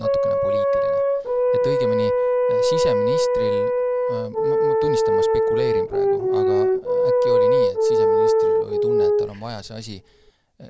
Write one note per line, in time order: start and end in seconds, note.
0.00 1.24 C#5
1.25 4.33 B4
4.33 5.88 A4
5.91 6.19 G4
6.19 6.81 F#4
6.85 7.74 B4
7.74 8.67 A4
8.67 9.29 G#4